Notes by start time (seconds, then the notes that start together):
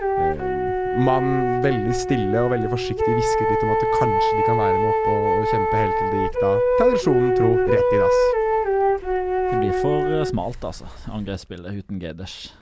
0.00 G4
0.36 F#4
2.98 A4
6.34 B4
7.02 F#4
7.67 B4
8.32 A4
8.65 G4
9.02 F#4